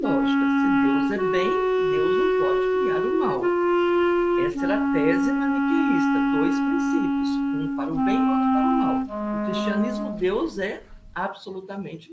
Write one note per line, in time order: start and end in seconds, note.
0.00 1.13 C#4
1.15 3.40 F#4
3.40 4.53 F4
4.53 7.92 C#4
7.92 9.05 C4
9.06 10.19 G#3